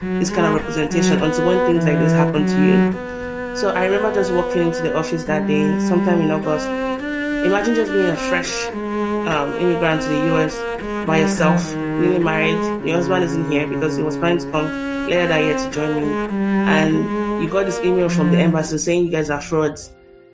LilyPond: \new Staff \with { instrumentName = "cello" } { \time 4/4 \tempo 4 = 103 fis8 gis8 ais8 fis8 b4 e4 | fis4 b2.~ | b4 g2 c'4 | d'4 dis'8 d'8 c'8 ais8 gis4 |
ais4 c'4 ais8 gis8 g8 f8 | dis4 gis4 cis2~ | cis4 cis'4 c'4 ais8 gis8 | g4 gis4 ais4 f4 | }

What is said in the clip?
this kind of representation until when things like this happen to you. So I remember just walking into the office that day, sometime in August. Imagine just being a fresh um, immigrant to the US by yourself, newly married. Your husband isn't here because he was planning to come later that year to join me. And you got this email from the embassy saying you guys are frauds.